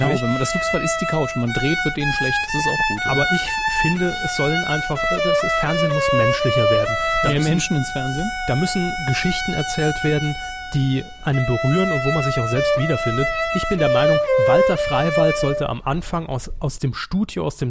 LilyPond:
\new Staff \with { instrumentName = "violin" } { \time 4/4 \tempo 4 = 122 e''2. fis''4 | gis''4 a''4 fis''4 a''4 | fis''2 e''8 d''8 e''8 d''8 | cis''4 d''4 e''4 fis''4~ |
fis''1~ | fis''2. e''4~ | e''4. d''8 e''2 | d''4 c''4 d''2 | }